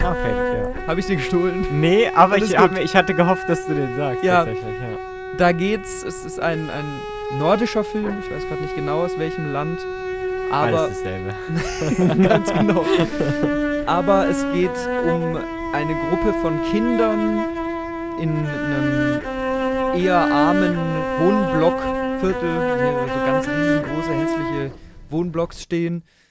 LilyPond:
\new Staff \with { instrumentName = "cello" } { \time 4/4 \tempo 4 = 78 b4 fis'2.~ | fis'1~ | fis'8 gis'2 fis'4.~ | fis'1 |
e'4 d'4 cis'4 b4 | e'1 | d'4 c'4 d'4 c'4~ | c'4 b4 c'8 d'8 e'4 | }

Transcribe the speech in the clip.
Ah, okay, ja. Habe ich dir gestohlen? Nee, aber ich, hab ich hatte gehofft, dass du den sagst, Ja. tatsächlich, ja. Da geht's, es ist ein, ein nordischer Film, ich weiß gerade nicht genau aus welchem Land, aber Alles dasselbe. Ganz genau. Aber es geht um eine Gruppe von Kindern in einem eher armen Wohnblockviertel, wo mehrere so ganz riesengroße, hässliche Wohnblocks stehen,